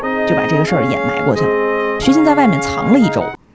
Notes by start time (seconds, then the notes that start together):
0.00 C4 D#4 G#4 D#5
0.66 C#4 F5
1.34 G#3 C4 D#5
2.01 C#3 C#4 F5
3.00 D#4
3.20 F#5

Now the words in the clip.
就把这个事儿掩埋过去了。薛鑫在外面藏了一周